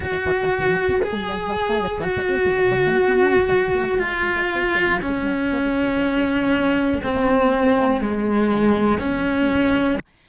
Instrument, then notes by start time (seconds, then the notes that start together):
cello
0.00 F#4
1.02 G#4
2.01 F#4
3.99 F4
5.01 C#4
7.03 C4
8.00 G#3
8.98 C#4